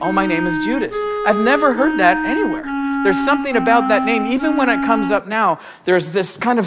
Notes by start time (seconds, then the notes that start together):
0.00 D#4
0.90 G#4
1.74 D#4
2.63 C#4
3.48 C4
4.36 C#4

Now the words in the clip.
Oh, my name is Judas. I've never heard that anywhere. There's something about that name, even when it comes up now, there's this kind of